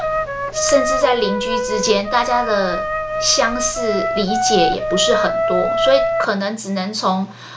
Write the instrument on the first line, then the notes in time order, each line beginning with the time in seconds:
flute
0.00 D#5
0.25 C#5
0.52 D#5
1.01 B4
2.03 D#5
3.73 E5
4.25 F#5
4.77 D#5
5.27 E5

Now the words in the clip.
甚至在邻居之间，大家的。相似理解也不是很多，所以可能只能从